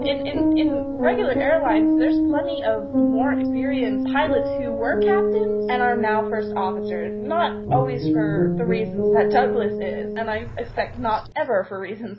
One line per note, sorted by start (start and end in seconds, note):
0.00 0.33 C#4
0.36 0.66 D#4
0.66 0.98 C#4
0.98 1.31 B3
1.33 1.65 C#4
1.65 2.29 D#4
2.29 2.92 C#4
2.92 4.22 C4
4.26 4.91 C#4
4.91 7.68 G#3
7.69 8.00 C#3
8.00 8.33 D#3
8.36 8.66 F3
8.66 8.96 F#3
8.96 10.27 G#3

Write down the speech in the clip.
in, in, in regular airlines, there's plenty of more experienced pilots who were captains and are now first officers. Not always for the reasons that Douglas is, and I expect not ever for reasons